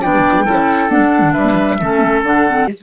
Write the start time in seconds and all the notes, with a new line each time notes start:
0.00 B3 D4 D5 G5
0.44 C#4 E4 A4
0.88 D4 F#5
1.32 G3 B4 E5
1.79 A3 C#4 A4
2.22 D3 D4 F#5
2.47 C4